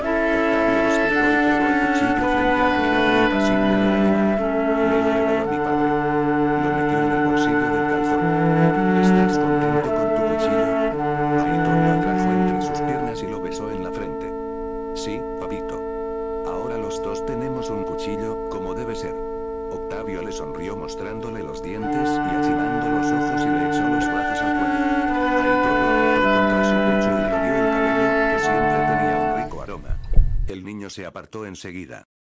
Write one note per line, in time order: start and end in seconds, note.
0.00 1.09 C#4
0.00 1.08 E4
0.00 2.21 A4
0.00 1.10 E5
1.08 4.36 D4
1.08 1.62 D4
1.08 3.29 F#5
1.62 2.16 C#4
2.19 2.74 B3
2.19 4.39 B4
2.75 3.30 A3
3.29 4.37 G3
3.29 5.45 E5
4.37 5.45 A3
4.37 5.47 C#4
4.37 25.12 A4
5.45 8.17 D3
5.45 10.39 D4
5.45 9.81 F#5
8.20 8.75 E3
8.75 9.30 F#3
9.31 9.85 D3
9.85 10.92 A3
9.85 10.94 E5
10.39 10.93 C#4
10.92 11.46 D3
10.92 13.12 D4
10.92 13.10 F#5
11.47 12.01 E3
12.05 12.58 F#3
12.58 13.11 D3
13.10 21.82 A3
13.10 21.84 C#4
13.10 21.80 E5
21.80 24.01 D3
21.80 27.29 D4
21.80 26.16 F#5
24.04 24.55 D4
24.55 25.08 C#4
25.08 25.62 B3
25.08 27.30 B4
25.68 26.21 A3
26.21 27.30 G3
26.21 28.38 E5
27.29 28.38 A3
27.29 28.38 C#4
27.29 29.50 A4
28.38 29.47 D3
28.38 29.50 A3
28.38 29.47 F#5